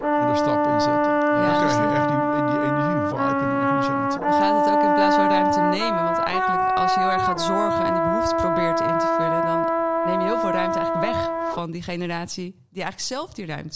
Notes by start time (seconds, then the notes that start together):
0.01 D4
3.15 C#4
4.22 D4
5.78 E4
6.32 F#4
7.35 E4